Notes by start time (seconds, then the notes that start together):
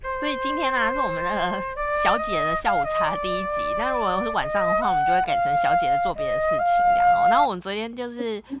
0.03 C5
1.75 D5
2.17 D#5
2.64 F5
2.84 D#5
3.05 D5
4.39 D#5
4.81 F#5
5.26 F5
6.15 D#5
6.58 F5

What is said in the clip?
所以今天呢、是我们的小姐的下午茶第一集。那如果是晚上的话，我们就会改成小姐的做别的事情这样哦。然后我们昨天就是